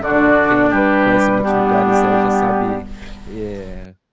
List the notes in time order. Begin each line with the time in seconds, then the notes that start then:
0.00 D3 D4 F#4 D5
0.70 G3 G4 B4
1.43 B3 D4 G4